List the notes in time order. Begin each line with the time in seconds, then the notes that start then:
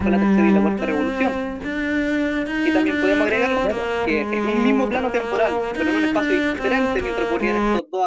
0.00 G3
0.78 C4
1.64 D4
2.46 D#4
2.87 D4
3.31 C4
3.70 A#3
4.09 G#3
4.95 A#3
5.75 D#4
6.15 D4
6.58 C4
6.99 A#3
7.40 G#3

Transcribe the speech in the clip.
fue la tercera y la cuarta revolución. Que también podemos agregar claro. que en un mismo plano temporal, pero en un espacio diferente mientras ocurrían estos dos